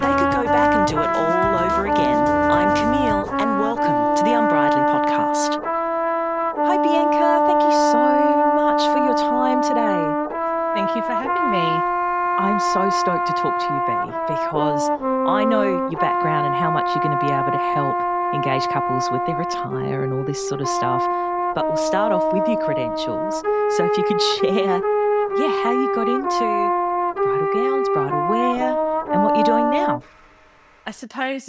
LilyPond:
\new Staff \with { instrumentName = "trombone" } { \time 4/4 \tempo 4 = 64 cis'8 d'8 e'4 d'4. cis'8 | d'2 e'4 d'4~ | d'2. e'4 | f'2. e'8 d'8 |
c'4 f'2.~ | f'4 g'4 f'4 dis'4~ | dis'4 gis'4 g'8 gis'8 g'4 | f'4 g'4 f'8 dis'8 d'4 | }